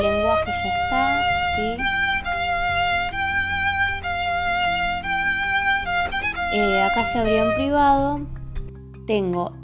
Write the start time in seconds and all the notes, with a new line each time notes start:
0.00 D#5
0.45 F5
1.77 G5
2.24 F5
3.12 G5
4.03 F5
5.02 G5
5.85 F5
6.11 G5
6.22 G#5
6.35 F5
7.24 D#5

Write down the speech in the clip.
lenguaje ya está, ¿sí? Eh, acá se abrió en privado tengo